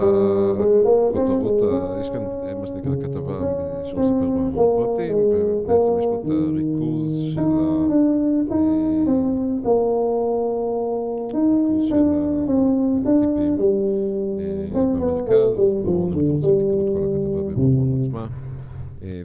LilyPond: \new Staff \with { instrumentName = "tuba" } { \time 4/4 \tempo 4 = 106 g4 gis8 ais8 c'8 gis8 cis'4~ | cis'4 cis4 cis'4 c'4 | ais4 gis4 ais4 dis4~ | dis4 dis'4 d'4 dis'4 |
c'4 ais2. | dis'4 d'4 c'4 d'4 | g2 c'8 b8 a8 g8 | f8 d8 g2 c4 | }